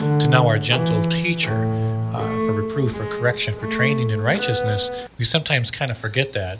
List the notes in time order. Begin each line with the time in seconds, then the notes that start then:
0.00 D3
0.76 E3
1.46 A2
2.20 A3
2.92 G#3
3.62 A3
4.37 B3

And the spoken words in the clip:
to now our gentle teacher. uh, for reproof, for correction, for training in righteousness, we sometimes kind of forget that.